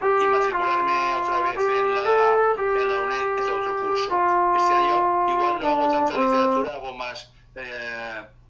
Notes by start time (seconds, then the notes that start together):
0.01 G4
0.52 F4
1.56 G4
2.04 A4
2.57 G4
4.09 F4
5.62 D4
6.14 C4